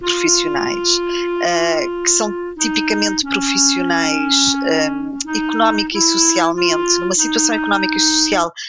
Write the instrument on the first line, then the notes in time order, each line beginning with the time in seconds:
clarinet
0.01 F4
2.56 D#4
3.21 C#4
5.24 D#4
5.92 E4
6.54 F4
7.15 D#4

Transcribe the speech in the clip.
profissionais uh, que são tipicamente profissionais um, económica e socialmente, numa situação económica e social